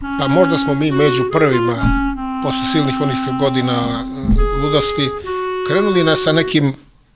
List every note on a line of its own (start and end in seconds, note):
0.01 0.88 C#4
0.88 1.30 F#4
1.30 1.51 G#4
1.51 1.73 F4
1.75 2.14 C#4
2.14 4.32 C4
4.35 5.22 G#4
5.23 6.53 F#4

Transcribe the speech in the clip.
pa možda smo mi među prvima posle silnih onih godina e, ludosti, krenuli na sa nekim